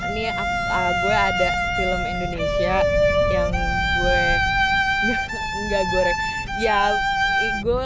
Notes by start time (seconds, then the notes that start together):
0.00 F5
2.38 D5
3.52 G5
5.28 A5
6.47 G5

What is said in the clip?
Nih aku, ah, gue ada film Indonesia yang gue nggak nggak gue ya gue